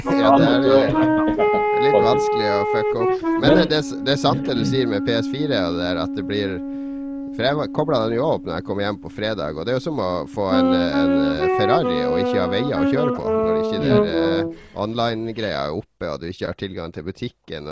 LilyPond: \new Staff \with { instrumentName = "saxophone" } { \time 4/4 \tempo 4 = 132 cis'2 dis'4 gis'4~ | gis'2~ gis'8 fis'8 e'8 dis'8 | cis'1~ | cis'1~ |
cis'1~ | cis'2. c'4 | cis'4 fis'4 b2 | cis'8 b8 a4. gis8 e4 | }